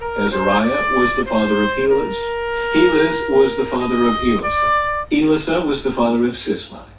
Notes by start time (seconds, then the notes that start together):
0.00 A#4
0.31 C5
0.61 D5
1.25 C5
1.89 A#4
3.79 D#5
4.42 D5